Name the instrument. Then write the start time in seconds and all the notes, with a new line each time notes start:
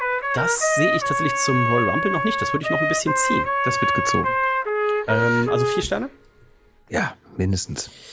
trumpet
0.00 B4
0.21 C#5
0.37 A#4
0.60 D#5
1.00 C#5
2.62 D#5
3.06 C5
3.44 C#5
4.24 C5
4.65 G#4
5.08 A#4
5.46 G#4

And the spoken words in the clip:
Das sehe ich tatsächlich zum Royal Rumble noch nicht. Das würde ich noch ein bisschen ziehen. Das wird gezogen. Ähm, also vier Sterne. Ja, mindestens.